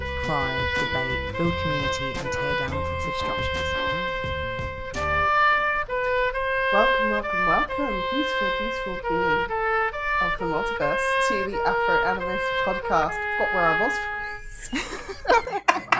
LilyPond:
\new Staff \with { instrumentName = "oboe" } { \time 4/4 \tempo 4 = 133 b'2. c''4~ | c''4 b'4 c''2~ | c''2. d''4~ | d''4 b'4 c''2 |
d''4 c''2. | ais'4 a'4 d''4 ais'4 | c''4. ais'4. c''4~ | c''8 ais'8 gis'2. | }